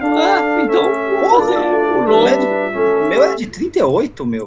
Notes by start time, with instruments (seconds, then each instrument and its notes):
0.00 tuba D4, trombone D4, horn A4, trumpet F5
0.66 tuba A3, trombone C#4, trumpet E5
1.04 horn G4
1.35 tuba A#3, trombone D4, horn F4, trumpet D5
1.70 tuba A3
2.04 tuba G3, horn B4, trumpet E5
2.72 tuba A3, trombone C#4, horn A4
3.09 horn G4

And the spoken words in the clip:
É, então Porra! fazer o longo. O meu é de 38, meu.